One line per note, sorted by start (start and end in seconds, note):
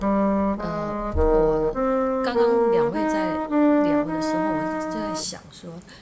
0.00 0.57 G3
0.57 1.14 G#3
1.14 1.73 D#3
1.73 2.31 C4
2.33 2.91 A#3
2.93 3.49 D#4
3.49 4.06 D4
4.06 5.22 D#4